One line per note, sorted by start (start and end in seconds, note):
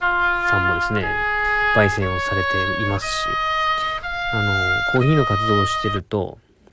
0.00 1.00 F4
1.01 2.00 G#4
2.00 3.00 C#5
3.00 4.00 D#5
4.02 5.00 F5
5.00 6.00 D#5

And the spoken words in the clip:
さんもですね、焙煎をされていますし、あの、コーヒーの活動をしてると、